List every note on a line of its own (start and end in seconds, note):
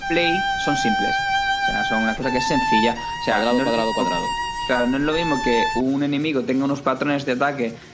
0.00 2.17 G5
2.22 2.94 A5
2.95 5.11 A#5
5.11 5.81 A5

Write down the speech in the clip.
gameplay son simples. O sea, son una cosa que es sencilla. O sea, Cuadrado, no cuadrado, cuadrado. Claro, no es lo mismo que un enemigo tenga unos patrones de ataque